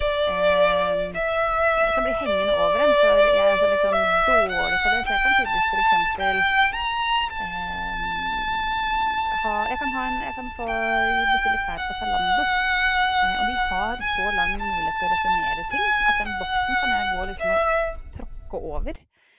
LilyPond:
\new Staff \with { instrumentName = "violin" } { \time 4/4 \tempo 4 = 107 d''2 e''2 | d''2. e''4 | fis''4 g''8. a''4~ a''16 g''4 | ais''4 a''2.~ |
a''2. g''4~ | g''4 fis''2.~ | fis''4 gis''4 a''2 | gis''4 fis''2 e''4 | }